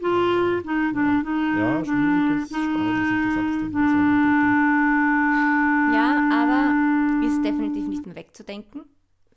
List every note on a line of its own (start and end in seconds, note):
0.00 0.62 F4
0.64 0.93 D#4
0.93 1.22 D4
1.22 1.84 D#4
1.84 2.45 D4
2.50 3.70 D#4
3.70 8.03 D4